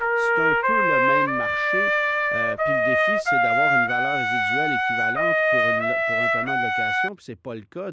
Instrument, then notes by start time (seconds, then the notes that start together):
trumpet
0.00 A#4
0.62 C5
1.26 D5
2.57 D#5
3.25 F5
3.88 F#5
5.15 D#5
5.80 E5
6.46 F#5